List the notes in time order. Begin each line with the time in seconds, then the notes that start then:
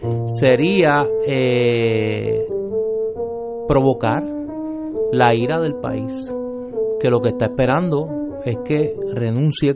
0.01 A#2
0.46 A#3
0.91 A3
1.33 A#3
2.23 A3
2.48 G3
2.69 A3
3.15 A#3
4.02 D4
4.47 D#4
4.93 A3
5.39 B3
5.84 C4
6.26 B3
6.72 A3
7.14 B3
7.62 C#4
8.07 D4
8.30 C#4
8.51 B3
8.73 A3
8.96 G3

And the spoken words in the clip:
sería eh, provocar la ira del país, que lo que está esperando es que renuncie